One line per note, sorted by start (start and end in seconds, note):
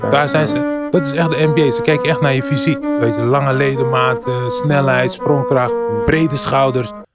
0.00 0.23 B3
0.23 0.46 C#4
0.46 0.92 D4
0.92 1.15 C#4
1.18 1.41 B3
1.41 1.87 A#3
1.87 2.34 B3
2.37 2.81 C#4
2.81 3.27 D4
3.30 3.73 G#3
3.73 4.20 A#3
4.22 4.68 B3
4.68 5.15 F#3
5.18 5.65 B3
5.65 6.11 A#3
6.11 7.04 G#3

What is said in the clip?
dat, daar zijn Ja. ze, dat is echt de NBA. Ze kijken echt naar je fysiek. Weet je, lange ledematen, snelheid, sprongkracht, Hm. brede schouders.